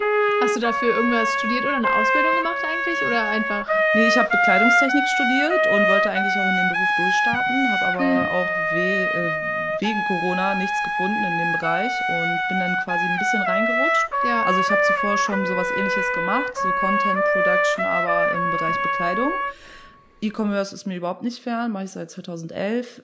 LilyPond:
\new Staff \with { instrumentName = "trumpet" } { \time 4/4 \tempo 4 = 98 gis'4 cis''2 c''4 | cis''2 dis''4 f''4 | fis''4 dis''4 fis''4 gis''4 | fis''4 dis''2. |
gis''2. fis''4~ | fis''4 gis''8 fis''8 e''4 cis''4 | d''8 cis''8 b'2 cis''4 | d''4 e''8 d''8 cis''2 | }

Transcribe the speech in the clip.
Hast du dafür irgendwas studiert oder eine Ausbildung gemacht eigentlich? Oder einfach? Nee, ich habe Bekleidungstechnik studiert und wollte eigentlich auch in dem Beruf durchstarten, habe aber Hm. auch we äh, wegen Corona nichts gefunden in dem Bereich und bin dann quasi ein bisschen reingerutscht. Ja. Also ich habe zuvor schon sowas ähnliches gemacht, so Content Production, aber im Bereich Bekleidung. E-Commerce ist mir überhaupt nicht fern, mache ich seit 2011.